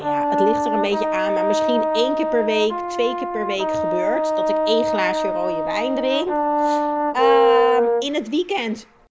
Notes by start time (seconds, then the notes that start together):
0.00 D4
0.90 D#4
2.69 F4
3.57 D#4
6.27 D4
7.16 A#3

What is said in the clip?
ja, het ligt er een beetje aan, maar misschien één keer per week, twee keer per week gebeurt dat ik één glaasje rode wijn drink. Um, in het weekend,